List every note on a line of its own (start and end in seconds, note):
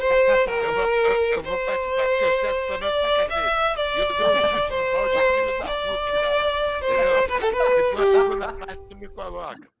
0.00 0.46 C5
0.46 1.40 A#4
1.44 2.81 C5
2.81 3.27 D5
3.30 3.76 E5
3.76 4.69 D5
4.70 5.63 C5
5.66 6.81 D5
6.81 7.28 C5
7.28 7.40 B4
7.41 7.52 A4
7.52 7.96 B4
7.96 8.43 G4